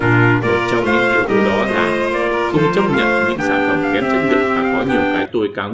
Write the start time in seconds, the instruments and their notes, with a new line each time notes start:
0.00 double bass A#2, clarinet D4, violin F4, trumpet A#4
0.41 double bass A#3, clarinet F4, violin A#4, trumpet D5
0.80 double bass A3, violin C5, trumpet F5
1.26 double bass G3, clarinet G4, violin A#4, trumpet D#5
1.66 double bass A3, clarinet F4, violin C5
2.11 double bass A#3, trumpet D5
2.31 violin A#4
2.53 double bass F3, violin A4, trumpet C5
2.72 double bass G3, violin A#4
2.86 violin A4, trumpet F5
2.95 double bass A3, violin C5
3.36 double bass B3, clarinet D4, violin G4, trumpet G5
3.82 trumpet F5
4.01 clarinet C4, double bass C4, trumpet E5
4.25 clarinet D4
4.43 clarinet C4
4.63 trumpet F5
4.86 double bass B3, clarinet D4, trumpet G5